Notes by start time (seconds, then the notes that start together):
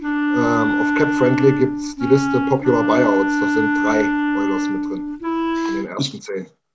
0.00 D4
1.96 C#4
2.60 D4
5.20 E4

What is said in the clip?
Ähm, auf CapFriendly gibt es die Liste Popular Buyouts, da sind drei Oilers mit drin. In den ersten zehn.